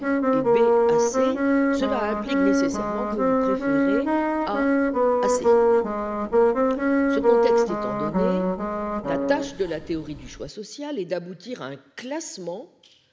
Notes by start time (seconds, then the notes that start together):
0.00 C#4
0.21 C4
0.43 A#3
1.12 C4
1.34 C#4
1.80 G#3
2.24 C#4
2.73 G#3
3.16 C4
3.58 C#4
4.04 D#4
4.53 C#4
4.92 B3
5.43 A#3
5.83 G#3
6.31 A#3
6.54 C4
6.76 C#4
7.22 A#3
7.66 G#3
8.12 F#3
8.57 G#3
9.02 C#3